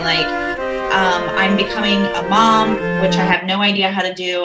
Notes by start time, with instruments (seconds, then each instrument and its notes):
0.00 cello D4 F4, flute B4, clarinet F5
0.56 cello C4 G4, flute C5, clarinet D#5
0.84 cello A#3
1.12 cello A3 F4
1.67 cello A#3, flute A#4, clarinet D5
2.21 cello D#3 G4, clarinet C5
2.78 cello F3 F4, flute A4
3.07 cello D#4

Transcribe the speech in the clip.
Like um, I'm becoming a mom, which I have no idea how to do.